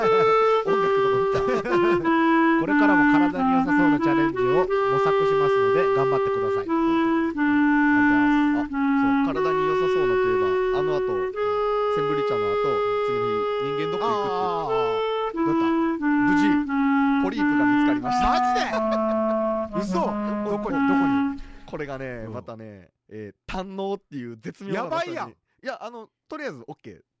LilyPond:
\new Staff \with { instrumentName = "clarinet" } { \time 4/4 \tempo 4 = 90 a'4 g'4. f'8 e'4 | d'4 c'8 d'8 e'8 fis'8 g'4~ | g'2 e'4 d'4~ | d'4 cis'4 fis'2~ |
fis'4 gis'2.~ | gis'2 a'4 e'4 | d'4 cis'4 d'4 b4 | a4. gis16 fis16 gis4 cis'4 | }